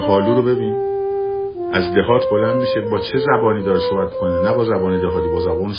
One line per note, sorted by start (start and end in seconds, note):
0.00 0.48 D4
0.52 1.54 G4
1.54 2.05 F4
2.05 2.81 C5
2.81 3.07 A#4
3.09 3.58 A4
3.58 4.10 B4
4.11 4.62 C5
4.62 5.64 A#4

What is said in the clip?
حالو رو ببین. از دهات بلند میشه با چه زبانی داره صحبت کنه؟ نه با زبان دهاتی با زبان